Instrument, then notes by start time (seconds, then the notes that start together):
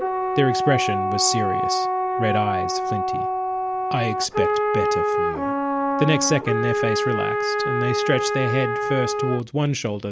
trombone
0.00 F#4
4.34 G#4
5.35 C#4
6.46 G#4